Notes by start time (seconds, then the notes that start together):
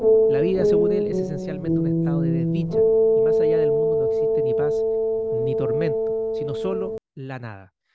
0.00 A3
0.56 G#3
1.10 F#3
1.63 E3
2.71 A3